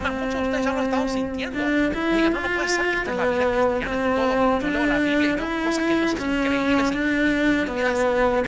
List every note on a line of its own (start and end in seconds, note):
0.00 1.52 C4
1.53 1.92 D4
1.93 2.31 E4
2.31 3.06 F4
3.06 3.83 B3
3.84 4.61 C4
4.61 5.37 D4
5.37 6.14 E4
6.18 6.92 C#4
6.92 7.67 D4
7.67 8.44 B3